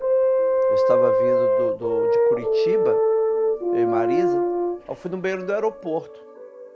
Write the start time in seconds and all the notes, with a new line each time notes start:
0.00 C5
1.80 A#4
2.42 A4
3.61 F4